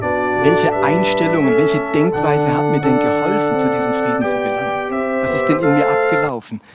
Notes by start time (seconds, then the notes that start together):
0.00 B3 D4 F#4 D5
0.40 A3
0.71 G3 B4 E5
1.41 A3 C#4 A4
2.12 D3 D4 F#5
2.81 D4 A4 D5
3.52 C4
4.21 B3 G4 G5
4.89 C4 C5 E5
5.27 B3
5.61 A3 A4 F5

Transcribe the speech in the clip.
welche Einstellungen, welche Denkweise hat mir denn geholfen, zu diesem Frieden zu gelangen? Was ist denn in mir abgelaufen?